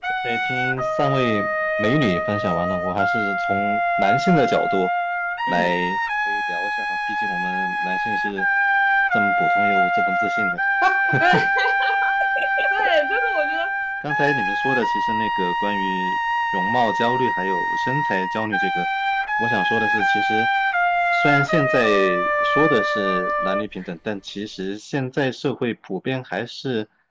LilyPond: \new Staff \with { instrumentName = "trumpet" } { \time 4/4 \tempo 4 = 81 fis''4 dis''2. | f''2.~ f''16 ais''8.~ | ais''16 gis''2. g''8.~ | g''16 f''2 g''4.~ g''16~ |
g''2. gis''4 | ais''1~ | ais''4 g''4 gis''4 g''4 | f''4 dis''8 d''2~ d''8 | }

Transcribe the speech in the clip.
在听三位美女分享完了，我还是从男性的角度来稍微聊一下哈，毕竟我们男性是这么普通又这么自信的。对，就是我觉得刚才你们说的，其实那个关于容貌焦虑还有身材焦虑这个，我想说的是，其实虽然现在说的是男女平等，但其实现在社会普遍还是，